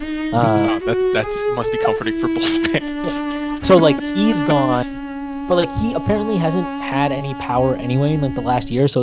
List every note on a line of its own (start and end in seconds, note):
0.00 0.39 D#4
0.41 0.80 E4
0.80 1.20 F#4
1.22 1.61 G#4
1.61 2.01 A4
2.02 2.79 E4
2.79 3.59 D4
3.61 4.00 C#4
4.00 4.78 D4
4.78 8.78 C#4